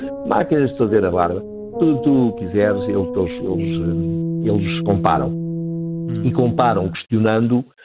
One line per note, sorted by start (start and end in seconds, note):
0.00 0.86 C#4
0.86 1.73 G#3
1.73 2.60 A#3
2.60 3.47 B3
3.47 6.94 E3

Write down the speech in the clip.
máquinas de fazer a barba, tudo o que tu quiseres, eles, eles, eh, eles comparam. Hum. E comparam questionando